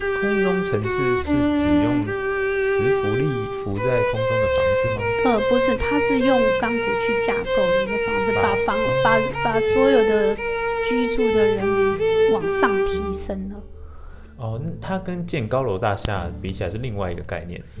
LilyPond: \new Staff \with { instrumentName = "violin" } { \time 4/4 \tempo 4 = 145 g'2 fis'4 d'4~ | d'4 g'2.~ | g'4 b'4 c''2 | ais'4 c''4 ais'4 c''4 |
ais'2 c''4 ais'4~ | ais'4 c''4. ais'8 a'4~ | a'4 ais'2 a'4 | g'4 a'4 g'2 | }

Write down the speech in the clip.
空中城市是指用磁浮力浮在空中的房子吗？呃，不是，它是用钢骨去架构的一个房子，把把房、哦。把把所有的居住的人民往上提升了。哦，那它跟建高楼大厦比起来是另外一个概念。